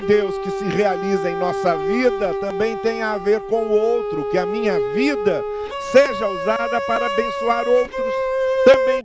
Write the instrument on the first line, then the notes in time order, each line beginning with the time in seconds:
violin
0.00 G4
3.52 G#4
5.70 C#5
7.92 C5